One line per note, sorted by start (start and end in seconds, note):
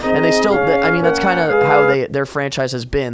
0.00 0.52 C4
0.00 0.49 D#4
0.00 0.98 G#4
0.00 0.50 D#5
0.51 1.50 C#4
0.51 1.01 C#4
0.51 0.99 F5
1.01 1.47 A#3
1.01 1.48 A#4
1.01 1.48 F#5
1.47 1.94 G#3
1.47 1.94 G#4
1.47 1.94 B4
1.47 1.94 F5